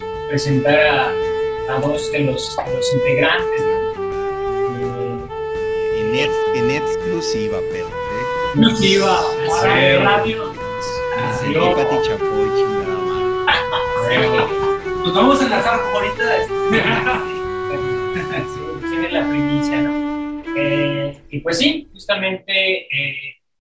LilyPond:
\new Staff \with { instrumentName = "violin" } { \time 4/4 \tempo 4 = 91 a'1 | b'4 a'4 g'2 | a'1 | b'4 a'2. |
b'4. a'4 g'4 fis'8~ | fis'8 b'4 a'8 g'8 fis'4 b'8~ | b'8 a'8 g'8 fis'2~ fis'8~ | fis'8 e'8 d'2 e'4 | }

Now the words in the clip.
presentar a, a dos de los, los integrantes, ¿no? Eh, en, en, exclusiva, perros, ¿eh? Exclusiva, radio. Necesito Pati Chapoy, chingada madre. Nos vamos a enlazar ahorita. sí, tiene la primicia, ¿no? Eh, y pues sí, justamente eh,